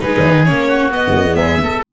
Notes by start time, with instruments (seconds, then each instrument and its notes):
0.00 double bass G#3, viola D#4, oboe G#4, violin B4
0.44 double bass A#3, viola C#4, violin C#5
0.67 oboe F#4
0.89 viola B3, double bass B3, violin D#5
1.35 double bass G#3, oboe G#4, violin E5
1.63 oboe A4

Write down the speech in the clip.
that that yeah. will um,